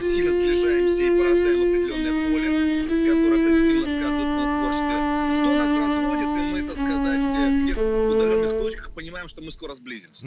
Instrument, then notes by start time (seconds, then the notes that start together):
viola
0.00 F4
1.90 D#4
2.89 E4
3.84 D4
6.76 C#4
7.76 A3